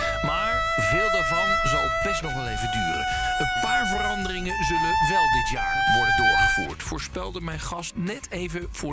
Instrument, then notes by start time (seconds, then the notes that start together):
violin
0.00 E5
2.23 F#5
4.48 A5
5.56 G5